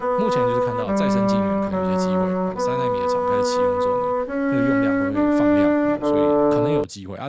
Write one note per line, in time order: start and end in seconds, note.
0.00 0.85 B3
0.86 1.71 G3
1.71 2.54 F#3
2.54 4.26 B3
4.26 5.12 C#4
5.13 5.99 D4
6.00 6.84 D3